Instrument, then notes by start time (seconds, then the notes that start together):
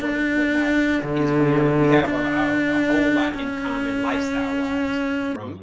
cello
0.00 D4
1.03 D3
2.05 D4
3.33 C#4